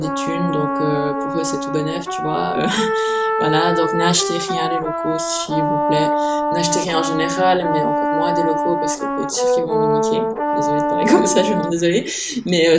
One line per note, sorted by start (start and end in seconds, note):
0.00 2.06 C#4
2.06 2.75 F#4
2.76 4.14 A4
4.17 4.47 G4
4.47 4.82 F#4
4.84 5.49 E4
5.49 6.87 D4
6.91 7.60 C#4
7.60 8.97 D4
8.97 9.32 C#4
9.35 9.66 B3
9.66 10.35 A3
10.37 11.75 D4